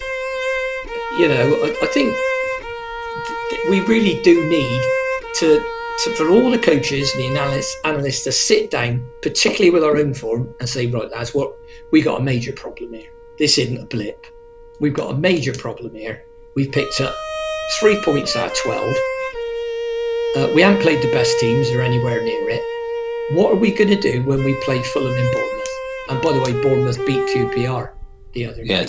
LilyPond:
\new Staff \with { instrumentName = "violin" } { \time 4/4 \tempo 4 = 69 c''4 ais'4 c''4 ais'4~ | ais'4 c''4 ais'2 | c''4 ais'2.~ | ais'1~ |
ais'2.~ ais'16 dis''8.~ | dis''4 d''16 c''4 ais'4.~ ais'16~ | ais'1 | c''2 ais'8 gis'8 g'4 | }